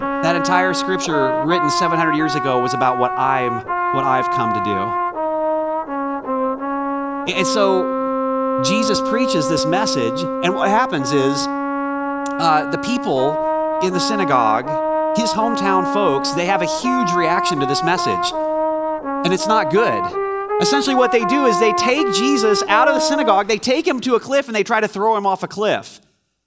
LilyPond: \new Staff \with { instrumentName = "trombone" } { \time 4/4 \tempo 4 = 82 cis'4. dis'8 f'4 fis'4~ | fis'4 f'2 dis'4 | cis'8 c'8 cis'4 c'2~ | c'2. cis'4~ |
cis'2 dis'4 cis'4 | dis'4 cis'4. dis'8 f'4 | fis'8 f'8 dis'4 cis'8 dis'8 f'8 g'8 | gis'8 fis'8 f'4 g'4 dis'4 | }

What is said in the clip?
That entire scripture written 700 years ago was about what I'm what I've come to do. And so Jesus preaches this message, and what happens is uh, the people in the synagogue, his hometown folks, they have a huge reaction to this message, and it's not good. Essentially, what they do is they take Jesus out of the synagogue, they take him to a cliff, and they try to throw him off a cliff.